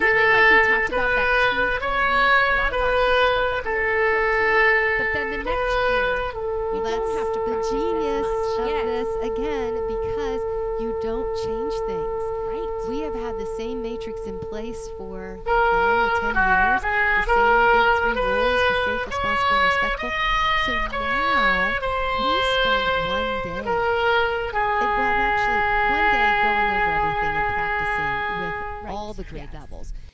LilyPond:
\new Staff \with { instrumentName = "oboe" } { \time 4/4 \tempo 4 = 66 a'4 b'4 cis''4 b'4 | a'2 b'4 a'4~ | a'1~ | a'1~ |
a'4 ais'4 fis'8 gis'8 ais'4 | b'4 cis''4 dis''4 cis''4 | c''2 ais'4 gis'4~ | gis'1 | }